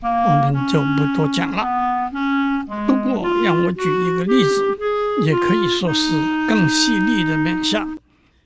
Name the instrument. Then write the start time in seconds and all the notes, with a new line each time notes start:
clarinet
0.02 A#3
0.52 C#4
1.60 B3
2.11 C#4
2.66 G#3
3.21 F4
3.75 F#4
4.24 G4
4.77 G#4
5.29 F4
5.84 D#4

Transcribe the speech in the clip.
我们就不多讲了。不过，让我举一个例子，也可以说是更细腻的面向。